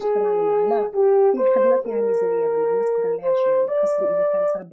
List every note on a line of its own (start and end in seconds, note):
0.00 0.92 G#4
0.93 1.36 G4
1.36 1.82 C5
1.85 3.22 A#4
3.22 3.68 C5
3.68 4.60 D5